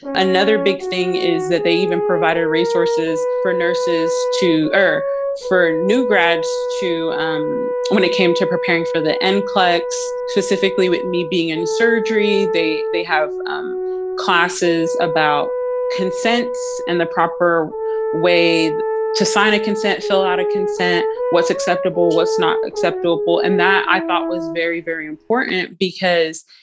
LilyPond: \new Staff \with { instrumentName = "horn" } { \time 4/4 \tempo 4 = 78 cis'4 fis'4 gis'4 ais'4 | b'2 cis''4 b'4~ | b'1~ | b'2. a'4~ |
a'4 fis'2 b'4~ | b'2. a'4~ | a'2 gis'4 a'8 b'8 | cis''8 a'4 gis'16 fis'16 gis'4 e'4 | }